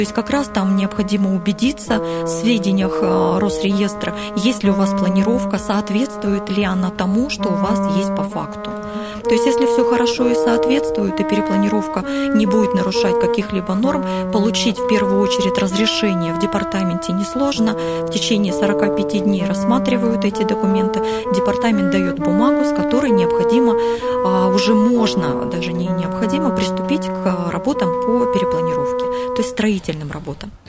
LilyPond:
\new Staff \with { instrumentName = "bassoon" } { \time 4/4 \tempo 4 = 65 gis2 e4 dis4 | gis4 g4 gis2 | g4 gis4 ais4 dis4 | dis'4 cis'8 b8 ais8 gis8 fis4 |
b4 e'2 e4 | d4 g4 a4 b8 cis'8 | d'4 ais4 b4 b,4 | fis2 b2 | }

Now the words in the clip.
есть как раз там необходимо убедиться в сведениях э, Росреестра, есть ли у вас планировка, соответствует ли она тому, что у вас есть по факту. То есть если все хорошо и соответствует, и перепланировка не будет нарушать каких-либо норм, получить в первую очередь разрешение в департаменте несложно, в течение 45 дней рассматривают эти документы, департамент дает бумагу, с которой необходимо, а, уже можно, даже не необходимо, приступить к работам по перепланировке, то есть строительным работам.